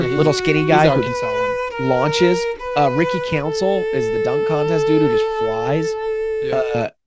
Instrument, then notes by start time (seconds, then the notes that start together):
violin
0.00 F#4
0.87 B4
1.70 A#4
2.59 B4
3.43 A4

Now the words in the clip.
yeah, little skinny guy, Arkansas one launches. Uh, Ricky Council is the dunk contest dude who just flies. Yeah. Uh,